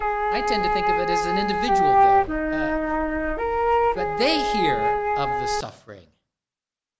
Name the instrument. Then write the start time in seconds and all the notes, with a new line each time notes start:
flute
0.00 G#4
1.67 G4
2.27 D#4
3.37 A#4
3.95 G#4